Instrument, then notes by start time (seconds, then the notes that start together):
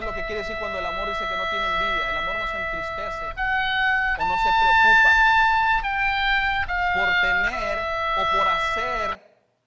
oboe
0.00 E5
3.36 F#5
4.19 A5
5.83 G5
6.67 F5
7.51 E5